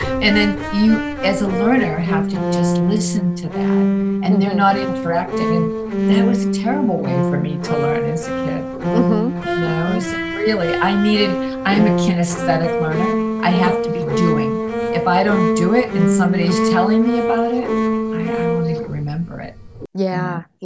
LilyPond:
\new Staff \with { instrumentName = "double bass" } { \time 4/4 \tempo 4 = 102 c'8 d'8 dis'8 d'8 c'8 ais8 gis8 g8 | f2 g2 | c'4 a4 g2 | f4 ais4 c'4 f4 |
f'4 e'4 f'4 c'4 | f4 c'8 ais8 a4 ais4 | a4 ais4 a4 g4 | a4 ais4 a4 ais4 | }